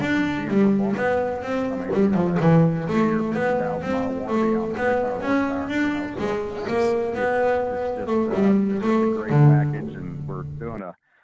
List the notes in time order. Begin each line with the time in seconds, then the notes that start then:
0.00 D4
0.47 G3
0.96 B3
1.42 C4
1.93 G3
2.13 F3
2.39 E3
2.88 A3
3.34 B3
3.81 C4
4.27 A3
4.77 B3
5.21 C#4
5.68 D4
6.18 G#3
6.67 A#3
7.14 B3
8.06 A3
8.33 G3
8.82 A3
9.29 D3